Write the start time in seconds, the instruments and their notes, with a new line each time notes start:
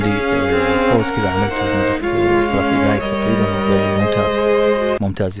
0.00 cello C#4, viola C#4, violin G#4 F5
0.51 cello C4
0.97 cello A#3, violin A#4 F#5
1.49 viola D#4, violin C5
2.00 cello G#3, viola F4, violin C#5 F5
2.49 viola C#4
2.99 cello G3, viola A#4, violin D#5
3.99 cello G#3, viola G#4, violin C5
4.76 viola F#4